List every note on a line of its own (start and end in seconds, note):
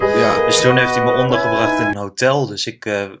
0.00 0.32 G#3
0.00 0.63 G#4
0.00 1.92 B4
0.00 1.29 D#5
0.34 0.63 A#3
0.63 1.26 B3
0.63 1.30 F#4
1.26 1.58 C#4
1.26 1.93 E4
1.26 1.93 G#5
1.63 1.93 D#4